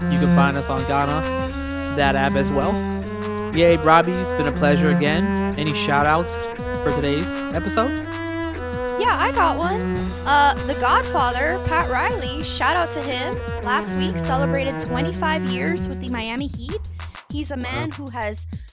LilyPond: \new Staff \with { instrumentName = "cello" } { \time 4/4 \tempo 4 = 119 f4 ais4 c'4 cis'4 | g2 gis4 ais4 | b4 f4 g4 gis4 | ais4 b4 cis'4 dis'4 |
e'4 b4 cis'4 fis4 | b1~ | b4 ais4 b8 ais8 gis8 fis8 | e4 dis8 e8 fis2 | }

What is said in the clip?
You can find us on Gaana, that app as well. Yay, Robbie, it's been a pleasure again. Any shout outs for today's episode? Yeah, I got one. Uh, the Godfather, Pat Riley, shout out to him. Last week celebrated 25 years with the Miami Heat. He's a man who has